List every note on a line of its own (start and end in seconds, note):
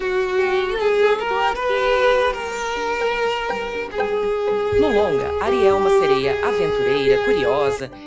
0.00 0.76 F#4
0.79 1.18 G#4
1.18 1.55 A#4
1.55 2.33 B4
2.33 3.89 A#4
3.91 5.45 G#4
5.45 6.22 G4
6.22 7.78 G#4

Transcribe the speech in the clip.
tenho tudo aqui. No longa, Ariel é uma sereia aventureira, curiosa,